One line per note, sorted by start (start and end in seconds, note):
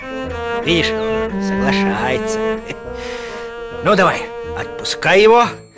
0.01 0.30 C4
0.30 0.63 A#3
0.65 1.30 A3
1.30 1.95 G3
1.96 2.58 A3
2.58 5.19 A#3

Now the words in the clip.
Видишь, соглашается. Ну давай, отпускай его